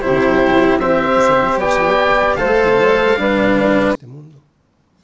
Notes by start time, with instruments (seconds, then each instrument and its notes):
0.00 bassoon C3, cello E4, flute G4, oboe C5
0.79 bassoon C4, cello G4, flute C5, oboe E5
1.57 bassoon B3, flute D5, oboe G5
2.35 bassoon A3, cello A4, flute C5, oboe F5
3.16 bassoon G3, cello D4, flute B4